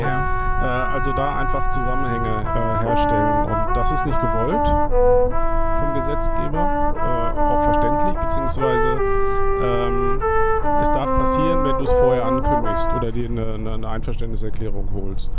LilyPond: \new Staff \with { instrumentName = "trombone" } { \time 4/4 \tempo 4 = 147 fis'1~ | fis'2 e'4 d'4~ | d'8 e'8 fis'4 e'4 d'4 | b4 e'2. |
d'4 e'4 d'2 | e'4 a'4 g'2~ | g'4 a'4 d'4 c'4~ | c'4 b4 c'8 d'8 e'4 | }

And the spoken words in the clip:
ja. Äh, also da einfach Zusammenhänge äh, herstellen. Und das ist nicht gewollt vom Gesetzgeber, äh, auch verständlich, beziehungsweise ähm, es darf passieren, wenn du es vorher ankündigst oder dir eine, eine, Einverständniserklärung holst.